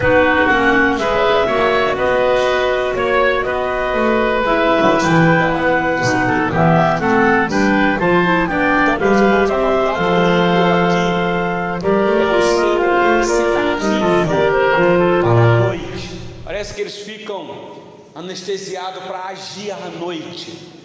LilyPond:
<<
  \new Staff \with { instrumentName = "clarinet" } { \time 4/4 \tempo 4 = 122 b'4 fis''4 e''2 | dis''2 cis''4 dis''4~ | dis''4 e''4~ e''16 g''4 fis''8.~ | fis''4~ fis''16 e''4 fis''4 g''8.~ |
g''16 a''4 g''4 f''4 e''8.~ | e''16 f''2.~ f''8. | d''4. dis''8 f''4 d''4 | dis''4 d''8 c''4. d''4 | }
  \new Staff \with { instrumentName = "oboe" } { \time 4/4 fis'2 b'4 cis''4 | b'2 cis''4 b'4~ | b'1~ | b'8. a'8 g'4 a'4 b'8.~ |
b'16 c''4 d''4 b'4 c''8.~ | c''1 | ais'2 c''4 ais'4~ | ais'8 a'8 ais'4. a'8 ais'4 | }
  \new Staff \with { instrumentName = "clarinet" } { \time 4/4 dis'4 cis'4 gis'4 fis'4~ | fis'1~ | fis'4 e'2.~ | e'16 dis'4 b4 c'4 d'8.~ |
d'16 f'8 e'8 d'4 g'4.~ g'16~ | g'16 a'2.~ a'8. | g'4 f'2. | dis'8 f'8 g'4 f'2 | }
  \new Staff \with { instrumentName = "double bass" } { \time 4/4 b4 ais4 gis4 ais4 | b2 ais4 b4 | a4 gis8. fis8 e4 b8.~ | b16 b,4 e4 a4 g8.~ |
g16 f4 b4 g4 c'8.~ | c'16 f2.~ f8. | g8 a8 ais4. a8 ais8 d'8 | g8 f8 dis4 f4 ais,4 | }
>>